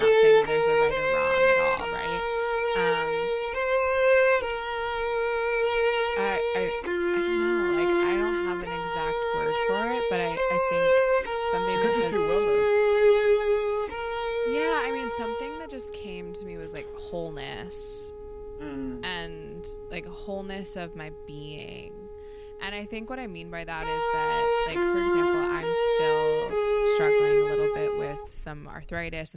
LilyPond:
\new Staff \with { instrumentName = "violin" } { \time 4/4 \tempo 4 = 68 a'8 ais'8 c''4 ais'2 | c''4 ais'2~ ais'8. f'16~ | f'4.~ f'16 ais'2 c''16~ | c''8. ais'4 gis'2 ais'16~ |
ais'4.~ ais'16 gis'2~ gis'16~ | gis'1~ | gis'2. ais'4 | f'4 ais'4 gis'2 | }